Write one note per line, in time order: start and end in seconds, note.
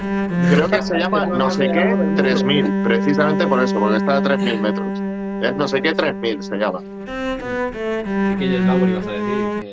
0.00 0.29 G3
0.29 0.61 F3
0.63 7.06 G3
7.06 7.39 C4
7.40 7.72 B3
7.73 8.05 A3
8.05 8.37 G3
8.37 9.01 F#3
9.01 9.62 G#3